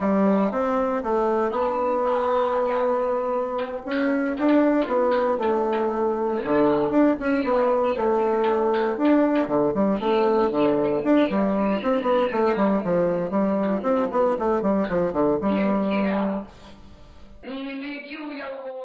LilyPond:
\new Staff \with { instrumentName = "bassoon" } { \time 4/4 \tempo 4 = 117 g4 c'4 a4 b4~ | b2.~ b8 cis'8~ | cis'8 d'4 b4 a4.~ | a8 d4 d'8 cis'8 b4 a8~ |
a4. d'4 d8 g8 a8~ | a8 d4 d'8 g4 c'8 b8 | a8 g8 f4 g4 c'8 b8 | a8 g8 f8 d8 g2 | }